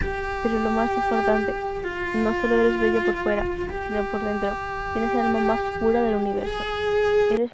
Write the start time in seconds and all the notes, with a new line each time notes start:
0.01 G4
1.84 F4
3.69 G4
6.45 G#4